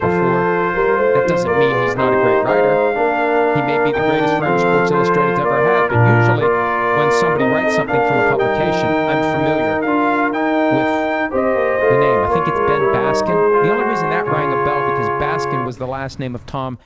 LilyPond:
<<
  \new Staff \with { instrumentName = "trumpet" } { \time 4/4 \tempo 4 = 122 c''2. d''4 | c''4 f''2. | g''4 f''4 c''4 d''4 | ais'4 d''2 dis''4 |
f''4 g''2. | f''4 g''2 dis''4~ | dis''4 cis''2 c''4~ | c''4 cis''2. | }
  \new Staff \with { instrumentName = "horn" } { \time 4/4 a'4. ais'8 c''4 ais'8 gis'8 | g'4 c''4 ais'2~ | ais'4 a'2 ais'4 | f'4 ais'2~ ais'8 a'8 |
ais'1~ | ais'2. c''4~ | c''4 ais'2 gis'4~ | gis'1 | }
  \new Staff \with { instrumentName = "trombone" } { \time 4/4 f'1 | dis'2 d'2 | dis'8 d'8 c'4 f'2 | d'4 f'2 dis'4 |
d'4 dis'2. | f'4 dis'2 g'4 | f'2 e'8 dis'4 f'8 | fis'4 f'2. | }
  \new Staff \with { instrumentName = "tuba" } { \time 4/4 f4. g8 a8 f8 ais8 b8 | c'8 ais8 gis4 ais2 | dis4 f2 ais4 | ais,4 ais2 c'4 |
ais8 gis8 g8 f8 dis4 dis'4 | d'4 dis'2 c'8 ais8 | a4 ais8 gis8 g4 gis4~ | gis4 cis2. | }
>>